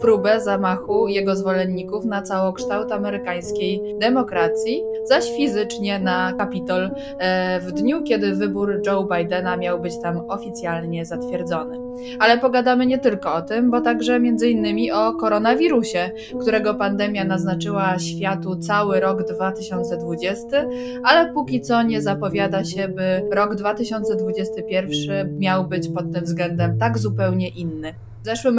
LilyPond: \new Staff \with { instrumentName = "tuba" } { \time 4/4 \tempo 4 = 70 b4 g4 fis4 b4 | gis4 a4 ais4 b4 | cis'4 d'4 gis4 ais4~ | ais4 b2 cis'4 |
dis'4 e'4 a4 b4 | e2 a4 ais4 | b4 cis8 d8 e8 fis8 gis4 | a4 d4 e4 a,4 | }